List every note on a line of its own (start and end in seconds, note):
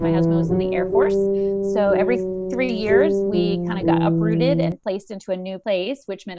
0.00 0.47 E3
0.49 0.91 F#3
0.91 1.86 G3
1.88 2.84 F#3
2.87 3.32 G3
3.32 3.80 F3
3.82 4.72 E3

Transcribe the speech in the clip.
My husband was in the Air Force. So, every three years, we kind of got uprooted and placed into a new place, which meant